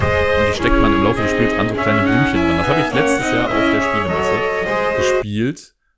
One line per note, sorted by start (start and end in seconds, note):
0.00 0.55 G#3
0.00 0.56 G#4
0.00 0.55 C5
0.00 0.59 D#5
0.55 1.16 C#4
0.55 1.15 E4
0.55 2.30 G#4
0.55 1.16 C#5
1.15 1.74 C4
1.15 1.74 D#4
1.15 1.74 D#5
1.74 2.03 C#4
1.74 2.61 C#4
1.74 2.05 E5
2.03 2.31 D#4
2.03 2.34 F#5
2.31 2.60 E4
2.31 2.91 E5
2.31 2.92 G#5
2.61 2.90 B3
2.61 2.90 D#4
2.90 3.19 A#3
2.90 3.18 C#4
2.90 3.20 C#5
2.90 3.47 F#5
3.18 3.48 C4
3.18 3.47 D#4
3.18 3.79 D#5
3.47 4.06 C#4
3.47 3.80 E4
3.47 4.05 E5
3.79 4.07 G#4
3.79 4.65 C#5
4.06 4.65 F#3
4.06 4.66 A4
4.06 5.22 D#5
4.65 5.22 G#3
4.65 4.96 G#4
4.65 5.22 C5
4.96 5.22 F#4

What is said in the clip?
Und die steckt man im Laufe des Spiels an so kleine Blümchen dran. Das habe ich letztes Jahr auf der Spielemesse gespielt.